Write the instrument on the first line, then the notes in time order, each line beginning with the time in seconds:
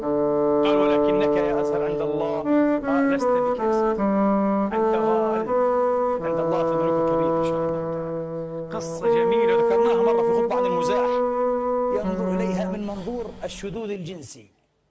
bassoon
0.00 D3
2.43 D4
2.81 C#4
3.18 B3
3.57 A3
3.96 G3
4.69 A3
5.45 B3
6.19 E3
9.01 A#3
10.49 B3
12.03 F#3